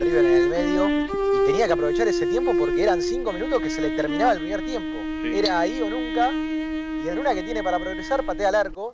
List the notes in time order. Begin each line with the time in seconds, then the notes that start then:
0.00 F4
0.56 D4
1.08 G4
1.64 F4
3.26 D#4
4.08 D4
4.34 D#4